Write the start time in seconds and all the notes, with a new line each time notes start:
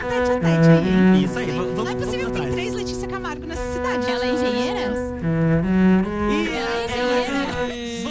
0.01 B3
0.41 E3
0.82 F#3
1.26 B2
3.55 B3
5.22 E3
5.63 F#3
6.04 G#3
6.48 A#3
6.89 B3
7.27 C#4
7.49 B3